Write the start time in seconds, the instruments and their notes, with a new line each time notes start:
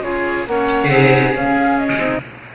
0.00 bassoon C#3, clarinet F4, oboe G#4, flute C#5
0.46 bassoon A#3, clarinet C#4, oboe C#5, flute F#5
0.87 bassoon C4, clarinet D#4, oboe G#4
1.33 bassoon C#4, clarinet C#4, flute F5
1.78 flute D#5
1.97 bassoon C4, clarinet D#4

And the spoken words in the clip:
eh,